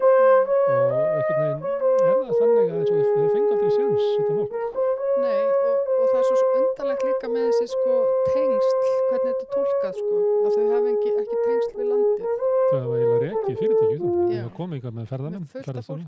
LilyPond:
\new Staff \with { instrumentName = "horn" } { \time 4/4 \tempo 4 = 133 c''4 cis''4 dis''4. cis''8 | c''4 ais'4 gis'2~ | gis'2 ais'8 c''8 cis''4~ | cis''4 c''2 cis''8 c''8 |
ais'4 c''2.~ | c''4 cis''4 gis'2~ | gis'4 ais'4 gis'4 ais'8 c''8~ | c''8 ais'4 a'16 g'16 a'4 f'4 | }